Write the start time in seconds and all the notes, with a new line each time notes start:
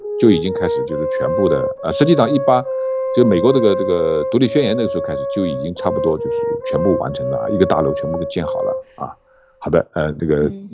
0.00 G#4
0.44 A#4
0.87 C5
1.76 C#5
2.64 C5
4.40 C#5
5.75 C5
6.16 A#4
6.60 C5
7.05 C#5
8.40 C5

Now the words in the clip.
就已经开始就是全部的啊，实际上一八就美国这个这个独立宣言那个时候开始就已经差不多就是全部完成了，一个大楼全部给建好了啊。好的，呃，这个